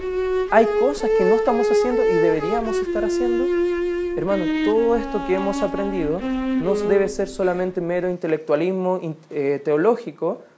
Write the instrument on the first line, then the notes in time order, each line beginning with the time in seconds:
viola
0.00 F#4
0.48 G#4
0.99 A4
1.46 G#4
1.90 A4
2.38 G#4
2.65 F#4
2.84 F4
4.29 D#4
4.75 C#4
6.20 C4
6.64 G#3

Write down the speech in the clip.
¿Hay cosas que no estamos haciendo y deberíamos estar haciendo? Hermano, todo esto que hemos aprendido no debe ser solamente mero intelectualismo eh, teológico,